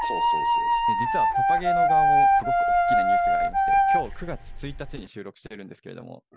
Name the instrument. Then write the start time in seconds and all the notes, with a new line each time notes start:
flute
0.00 A#5
1.05 A5
1.33 G5
1.63 F5
1.88 G5
2.43 F5
3.52 G5